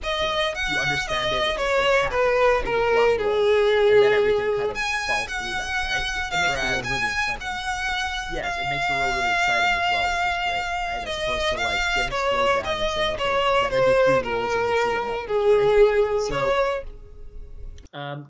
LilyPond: \new Staff \with { instrumentName = "violin" } { \time 4/4 \tempo 4 = 114 dis''4 fis''4 dis''4 cis''4 | b'4 ais'4 gis'2~ | gis'4 gis''4 fis''2 | f''8 fis''8 gis''4 fis''2 |
f''1~ | f''4 dis''4 f''4 cis''4 | dis''4 cis''4 c''4 ais'4~ | ais'4 gis'2 cis''4 | }